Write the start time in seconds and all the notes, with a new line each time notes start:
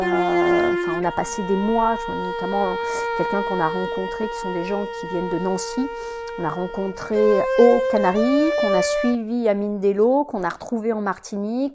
0.00 F4
1.02 A#4
7.14 C5
8.14 D5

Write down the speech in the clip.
Enfin, on a passé des mois, notamment quelqu'un qu'on a rencontré, qui sont des gens qui viennent de Nancy, on a rencontré aux Canaries, qu'on a suivi à Mindelo, qu'on a retrouvé en Martinique,